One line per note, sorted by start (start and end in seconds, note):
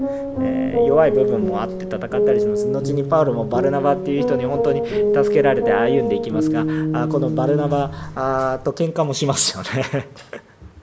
0.00 0.35 C#4
0.35 0.70 C4
0.73 1.06 A#3
1.06 1.39 G#3
1.39 2.09 F#3
2.11 2.81 G#3
2.81 3.50 C#3
3.53 4.17 F#3
4.17 4.52 B3
4.54 4.89 A#3
4.90 5.60 G#3
5.60 6.29 A#3
6.29 7.69 D#3